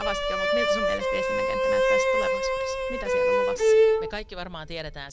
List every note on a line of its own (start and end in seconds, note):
0.00 0.99 D5
0.99 3.04 C5
3.04 3.56 B4
3.58 4.10 A4